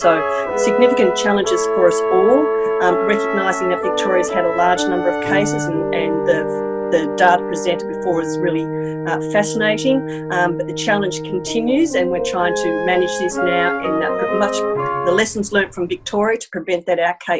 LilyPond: <<
  \new Staff \with { instrumentName = "trumpet" } { \time 4/4 \tempo 4 = 126 e''2. cis''4~ | cis''2 e''2 | d''4 e''4 fis''2 | g''1~ |
g''1~ | g''1~ | g''2 gis''2 | f''4 dis''2 cis''4 | }
  \new Staff \with { instrumentName = "horn" } { \time 4/4 cis''4 b'2 a'4~ | a'1~ | a'1 | ais'1~ |
ais'1~ | ais'1~ | ais'4 c''2. | gis'4 ais'4 gis'2 | }
  \new Staff \with { instrumentName = "trombone" } { \time 4/4 gis'4 b2 e'4~ | e'2 cis'2 | d'4 e'4 d'2~ | d'1~ |
d'8 dis'2.~ dis'8~ | dis'1~ | dis'1 | cis'4. c'16 ais16 c'4 f'4 | }
  \new Staff \with { instrumentName = "tuba" } { \time 4/4 cis'4 gis2 a4~ | a1 | b4 cis'4 d'4 d4 | g1~ |
g4 dis2.~ | dis1 | dis'8 d'8 c'8 ais8 gis2 | cis'4 fis4 gis4 cis4 | }
>>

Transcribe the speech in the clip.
So, significant challenges for us all, um, recognising that Victoria's had a large number of cases and, and the the data presented before is really uh, fascinating, um, but the challenge continues, and we're trying to manage this now in uh, much the lessons learnt from Victoria to prevent that